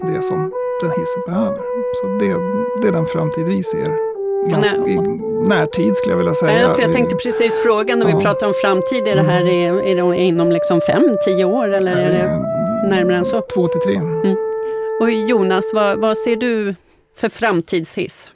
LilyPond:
\new Staff \with { instrumentName = "horn" } { \time 4/4 \tempo 4 = 116 fis'4 b'4. cis''8 b'4~ | b'2. a'4 | g'2 a'4 b'4~ | b'2 a'4 g'4 |
c''1 | d''2. dis''4 | e''4 d''8 c''8 b'4 a'4~ | a'1 | }